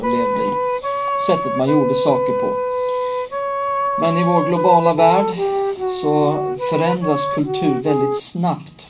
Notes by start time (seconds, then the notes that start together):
0.01 B4
0.81 C#5
1.65 B4
3.29 C#5
4.52 B4
4.93 A4
5.34 G4
5.75 F#4
6.57 B4
6.99 C#5
7.41 F#4
7.82 G#4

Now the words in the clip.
och levde i. Sättet man gjorde saker på. Men i vår globala värld så förändras kultur väldigt snabbt